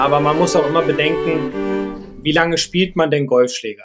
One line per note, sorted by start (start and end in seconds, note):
0.00 0.29 A#3
0.00 1.28 D4
0.00 0.76 G4
0.00 0.49 A#4
0.29 0.51 C4
0.49 1.01 D4
0.49 0.74 A4
0.76 0.90 F#4
0.76 1.00 G4
0.91 1.00 E4
1.00 1.52 D3
1.00 1.50 F#4
1.00 1.50 A4
1.29 1.51 C4
1.51 2.02 G3
1.51 2.01 A#3
1.51 2.01 D4
1.51 2.02 G4